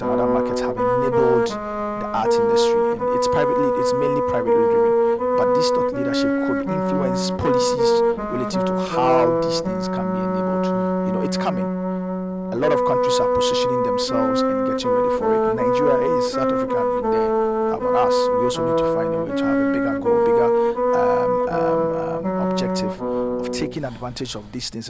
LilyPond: \new Staff \with { instrumentName = "bassoon" } { \time 4/4 \tempo 4 = 81 b,4 b8 ais8 gis4 ais4 | b2 ais4 b4 | cis'4 fis4 b8 ais8 gis8 fis8 | e4 fis2.~ |
fis4 b2 c'4 | b8 a8 b4 c'8 b8 a4 | b4 e4 cis'4 ais4 | b4 e4 fis4 b,4 | }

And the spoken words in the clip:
and other markets have enabled the art industry and it's privately it's mainly privately driven but this thought leadership could influence policies relative to how these things can be enabled hmm. you know it's coming a lot of countries are positioning themselves and getting ready for it. Nigeria is south africa had been there. How about us? We also need to find a way to have a bigger goal bigger um, um, um, objective of taking advantage of these things